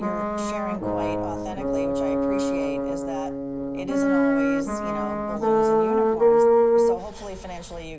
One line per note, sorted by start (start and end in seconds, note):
0.00 0.77 G#3
0.80 1.55 G#2
1.55 3.86 C#3
3.86 4.63 C#4
4.66 5.40 G#3
5.40 6.16 A3
6.18 6.95 A#3